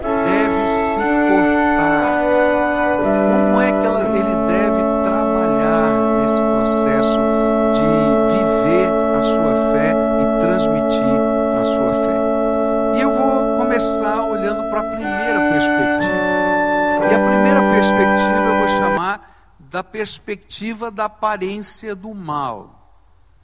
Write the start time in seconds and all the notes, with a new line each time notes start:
0.00 C#4 E4 A4 E5
0.98 D4 F#5
1.99 B3 B4
3.02 G3 E5
4.01 A3 C#4 A4
14.99 D4 F#5
15.99 F#3 A5
17.00 G3 B4 G5